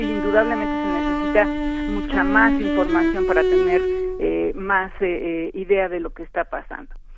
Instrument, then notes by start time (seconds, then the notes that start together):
viola
0.00 D4
2.09 C#4
2.62 D4
2.88 E4
3.15 F#4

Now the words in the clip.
Y indudablemente se necesita mucha más información para tener eh, más eh, eh, idea de lo que está pasando.